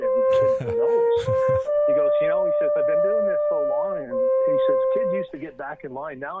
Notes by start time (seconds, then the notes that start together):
0.00 C5
0.64 A#4
1.24 C5
1.65 D5
4.09 C5